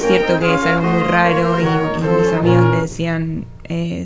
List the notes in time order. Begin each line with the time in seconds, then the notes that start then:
0.00 A#3 C#4 A#4 G5
0.21 C4 D#4
0.39 C#4 F4 G#4 F5
0.62 A#4
0.80 A3 F#4 C5 D#5
1.00 F4
1.20 A#3 A#4 C#5
1.42 C5
1.62 D#3 F#4 C#5
1.83 D#4
2.01 F3 C4 A4 C5
2.23 C#4
2.34 D#4
2.41 A#2 C#4 F4 A#4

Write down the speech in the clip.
cierto que es algo muy raro y, mis amigos le decían, eh,